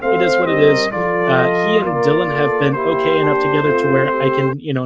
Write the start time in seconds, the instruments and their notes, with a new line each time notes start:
0.00 tuba A3, trombone C4, horn C5, trumpet F5
0.45 tuba G3, horn A#4, trumpet D#5
0.91 tuba F3, trombone F4, horn A4, trumpet D5
1.36 trumpet D#5
1.82 tuba A#3, horn A#4, trumpet D5
2.28 horn A4
2.72 trombone E4, horn G4, trumpet C5
3.20 trombone D4
3.62 tuba A3, trombone C4, horn F4
4.09 horn G4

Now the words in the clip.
It is what it is. Uh, he and Dillon have been okay enough together to where I can, you know,